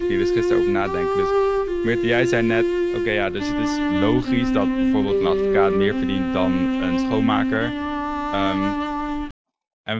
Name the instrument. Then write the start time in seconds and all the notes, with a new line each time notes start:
viola
0.00 F4
0.85 G4
1.67 F4
3.38 D4
4.24 C4
5.07 G3
5.91 C4
7.60 D4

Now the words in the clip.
ik hier dus gisteren over nadenken. Dus Meerte, jij zei net, oké ja, dus het is logisch dat bijvoorbeeld een advocaat meer verdient dan een schoonmaker. Ehm, en